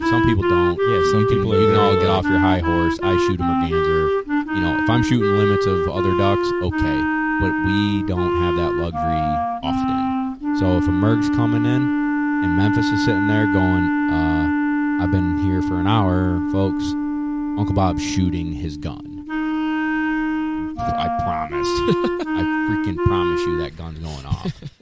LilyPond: \new Staff \with { instrumentName = "clarinet" } { \time 4/4 \tempo 4 = 81 e'8 f'8 g'4 a'4 d'8 e'8 | f'8 c'8 g'8. d'16 dis'4 g'4 | f'4 dis'2 f'4 | ais4 c'4 d'2~ |
d'1~ | d'1~ | d'2 dis'2 | ais4 f'4 dis'4 f'4 | }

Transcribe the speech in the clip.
Some people don't. Yeah, some you can, people you can all get off your high horse. I shoot a merganser. You know, if I'm shooting limits of other ducks, okay. But we don't have that luxury often. So if a merg's coming in and Memphis is sitting there going, uh, I've been here for an hour, folks. Uncle Bob's shooting his gun. I promise. I freaking promise you that gun's going off.